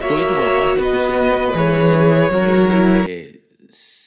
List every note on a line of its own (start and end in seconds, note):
0.00 0.76 A#3
0.00 1.53 F#4
0.00 0.77 C#5
0.00 0.77 E5
0.76 1.53 B3
0.76 2.31 B4
0.76 1.57 D#5
1.53 2.29 E3
1.53 2.30 G#4
1.53 3.06 C#5
2.29 3.06 F#3
2.29 2.68 F#4
2.29 3.06 A#4
2.71 3.06 E4